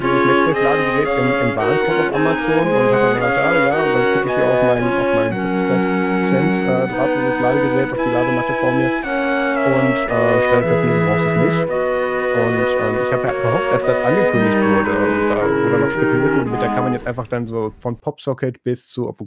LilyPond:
<<
  \new Staff \with { instrumentName = "trumpet" } { \time 4/4 \tempo 4 = 113 cis''4 dis''4 f''4 fis''4 | gis''4. fis''8 f''4 fis''4 | gis''2 fis''2~ | fis''2. gis''4~ |
gis''4 fis''4 e''4 dis''4 | e''2 dis''2~ | dis''4 cis''4 dis''4. cis''8 | b'4 ais'2 gis'4 | }
  \new Staff \with { instrumentName = "horn" } { \time 4/4 gis'2 cis''4 ais'4 | gis'8 ais'8 c''4 cis''8 b'8 ais'4 | dis''4 cis''4 ais'2~ | ais'4 b'2.~ |
b'4 cis''2 b'4~ | b'1~ | b'4 cis''4. b'8 ais'4 | gis'2 g'4 dis'4 | }
  \new Staff \with { instrumentName = "clarinet" } { \time 4/4 f'4 gis'2 fis'8 f'8 | dis'4 gis'2 fis'4~ | fis'4 f'4 cis'2~ | cis'4 dis'2 e'4~ |
e'4 cis'2 fis'4 | gis'2 fis'2~ | fis'2~ fis'8 gis'8 dis'4~ | dis'4 e'4 dis'8 cis'8 b4 | }
  \new Staff \with { instrumentName = "cello" } { \time 4/4 cis'4 c'4 cis'4 dis'8 cis'8 | c'8 ais8 gis4 cis'4 dis'8 cis'8 | b4 cis'4 fis2~ | fis4 b2 e'4~ |
e'4 ais2 b4 | e2 b2~ | b4 ais4 b4 g4 | gis4 cis4 dis4 gis4 | }
>>